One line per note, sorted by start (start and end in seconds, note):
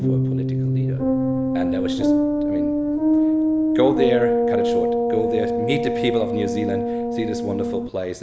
0.00 0.98 C3
0.99 1.97 C4
1.99 2.96 D4
2.96 3.94 D#4
3.94 7.88 A#3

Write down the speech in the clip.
for a political leader. And that was just, I mean, go there, cut it short, go there, meet the people of New Zealand, see this wonderful place,